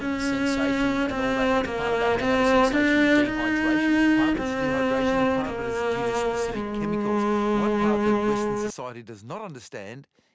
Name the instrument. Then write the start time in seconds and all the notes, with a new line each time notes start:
cello
0.00 C#4
1.10 C4
1.65 A#3
2.19 C4
2.71 D4
3.25 D#4
4.37 C4
5.45 A#3
6.54 G#3